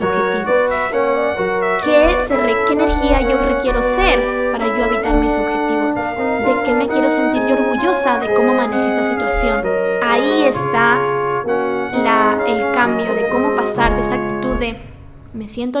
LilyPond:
<<
  \new Staff \with { instrumentName = "trumpet" } { \time 4/4 \tempo 4 = 131 cis''4 d''8 e''8 fis''4. e''8 | d''4 e''4 fis''2 | d''2 e''4 fis''4~ | fis''4 f''2 fis''4 |
gis''2 dis''4 fis''4 | f''4 dis''2 cis''4~ | cis''4 fis''2 f''4 | dis''2 cis''2 | }
  \new Staff \with { instrumentName = "horn" } { \time 4/4 ais'4 b'4 cis''8 d''8 ais'4 | b'4 a'4. b'8 cis''4 | b'2 a'2~ | a'4 ais'2. |
gis'4 cis''4 c''4 dis''4 | cis''2 c''4 gis'4~ | gis'4 fis'4 gis'2 | ais'4 gis'8 fis'8 f'2 | }
  \new Staff \with { instrumentName = "trombone" } { \time 4/4 fis'2 cis'4 fis'4~ | fis'4 e'4 d'4 cis'4 | fis'4 g'4 e'4 d'4~ | d'4. dis'8 f'8 d'8 dis'4~ |
dis'4 f'8 fis'8 gis'2~ | gis'4 ais'4 gis'8 fis'8 f'4~ | f'4 cis'4 dis'4. cis'8~ | cis'8 c'16 ais16 c'4 gis2 | }
  \new Staff \with { instrumentName = "tuba" } { \time 4/4 fis4 b4 ais4 fis4 | b4 cis'4 d'4 ais4 | b2 cis'4 d'4~ | d'4 ais8 c'8 d'8 ais8 dis'4 |
c'4 cis'4 gis4 c'4 | cis'4 fis4 gis4 cis4~ | cis4 ais4 c'4 cis'4 | fis4 gis4 cis2 | }
>>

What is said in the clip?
objetivos? ¿Qué, ¿Qué energía yo requiero ser para yo habitar mis objetivos? ¿De qué me quiero sentir yo orgullosa de cómo manejé esta situación? Ahí está el cambio de cómo pasar de esa actitud de me siento